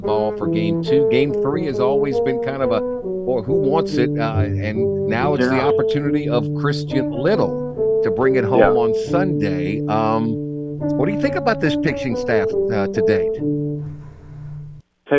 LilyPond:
\new Staff \with { instrumentName = "tuba" } { \time 4/4 \tempo 4 = 139 gis4 e4 a4 gis8 fis8 | gis4 ais4 b4 fis4 | g4 d4 g,4 g4 | fis4 a4 d2 |
d'8 cis'8 b4 a4 g4 | a4 d2.~ | d4 d'4 cis'4 d'8 cis'8 | b8 a8 g4 a4 d4 | }